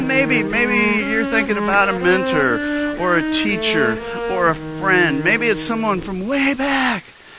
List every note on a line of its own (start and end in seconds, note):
0.00 0.50 D#3
0.52 0.99 G#3
0.99 1.48 C#4
1.48 1.73 G#3
1.75 2.00 A#3
2.00 2.47 C4
2.47 2.96 D4
2.99 3.48 D#4
3.49 3.97 A3
3.97 4.47 A#3
4.48 5.96 D#3